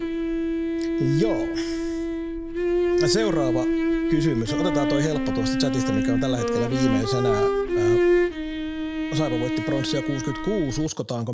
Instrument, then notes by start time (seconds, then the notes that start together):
viola
0.00 E4
2.55 F4
3.17 E4
4.46 D4
5.11 C4
6.38 A#3
6.69 C4
7.02 G4
7.68 F4
8.30 D#4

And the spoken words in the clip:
Joo. Seuraava kysymys. Otetaan toi helppo tuosta chatista, mikä on tällä hetkellä viimeisenä. Ää, Saipa voitti pronssia 66. Uskotaanko